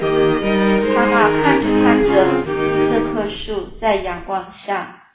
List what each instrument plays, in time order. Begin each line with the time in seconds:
0.00 cello D#3, viola A#3, violin G4 D#5
0.41 cello G3, viola D#4, violin A#4
0.82 cello G#3, violin C5
1.01 violin G#4
1.22 cello D#3, violin A#4
1.41 viola C#4, violin G4
1.61 cello G#2, viola C4, violin D#4 G#4
2.02 cello C#3, viola C#4, violin F4
2.23 viola C4
2.44 cello D#3, viola A#3, violin D#4 G4